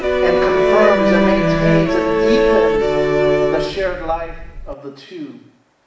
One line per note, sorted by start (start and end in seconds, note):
0.00 0.46 B3
0.00 0.93 F#4
0.00 1.86 B4
0.00 1.85 D5
0.52 0.94 A3
0.94 1.40 G3
0.94 2.79 E4
1.40 1.86 E3
1.85 2.80 A3
1.85 3.71 A4
1.85 2.77 C#5
2.79 3.73 D3
2.79 3.71 F#4
2.79 3.72 D5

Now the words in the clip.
and confirms and maintains and deepens the shared life of the two.